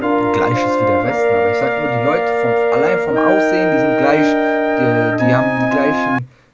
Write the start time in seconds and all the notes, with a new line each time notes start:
0.00 D4 F4 A#4 F5
0.53 C5
1.03 A#3 A#4 D5
3.09 D#4 D#5
3.15 G5
4.17 D4
5.18 C4 D#4 G#5
5.69 F4